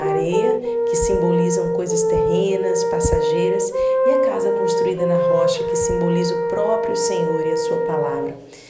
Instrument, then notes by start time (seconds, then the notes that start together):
horn
0.00 G4
0.31 A4
0.63 A#4
1.86 A4
2.47 A#4
3.71 C5
4.32 A#4
4.96 C5
5.56 A#4